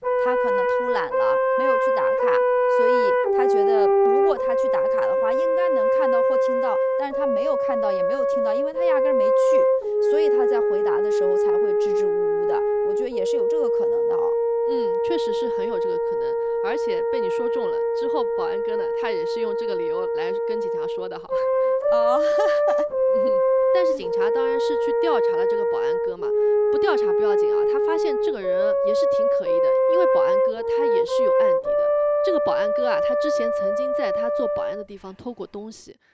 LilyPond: \new Staff \with { instrumentName = "horn" } { \time 4/4 \tempo 4 = 55 b'4 c''4 b'4 g'4 | c''2~ c''8 cis''4. | c''4 gis'2. | ais'1~ |
ais'2.~ ais'8 c''8 | d''4 c''4 ais'2 | gis'2 cis''4 c''4 | ais'8 c''8 d''2. | }